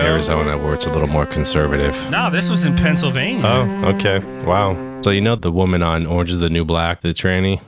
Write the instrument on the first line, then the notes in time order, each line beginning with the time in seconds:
cello
0.00 A3
0.52 B3
1.08 C4
2.13 F3
3.15 G3
4.22 C3